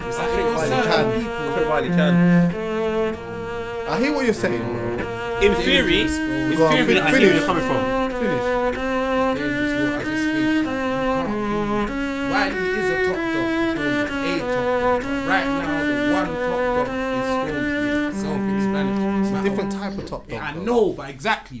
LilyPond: \new Staff \with { instrumentName = "cello" } { \time 4/4 \tempo 4 = 96 ais4 a4 ais4 f4 | a4 ais2 ais,4 | ais4 dis'2 d'4 | c'4 b4 c'4 d'4 |
dis'4 c'4 gis4 cis'4 | fis'4 e'4 d'8 cis'8 b4 | cis'4 d'4 b4 c'4 | d'4 g2. | }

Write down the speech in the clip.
It's I like if think you're Wiley certain can. people. I think Wiley can. I don't know, man. I hear what you're saying, No, bro. man. It's In theory, bro. in It's Go on, theory, fin- I hear where finish. you're coming from. Finish. It's dangerous. What I just think like you can't be. Wiley is a top dog. You feel me? A top dog. But right now, the one top dog is Stormzy. In it, self-explanatory. No It's a matter different type of top dog. Yeah, I though. know, but exactly.